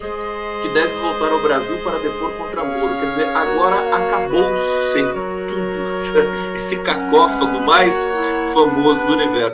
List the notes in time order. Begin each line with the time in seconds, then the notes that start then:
0.00 G#3 G#4 C5 D#5
2.56 C#4 C#5 F5
3.42 A#3 F#4 F#5
3.85 F5
4.28 B3 B4 D#5
5.14 F#3 A#4 C#5
6.87 C#4 F#5
7.28 G#3 B4
7.69 A#3 F#4 C#5
8.13 E4
8.57 B3 D4 B4